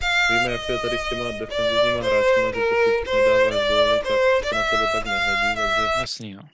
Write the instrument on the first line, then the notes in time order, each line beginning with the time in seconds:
violin
0.01 F5
0.48 D#5
1.50 D5
2.01 C5
2.52 A#4
3.05 C5
3.51 D5
4.04 C5
4.43 D5
4.52 E5
5.05 F5
5.55 E5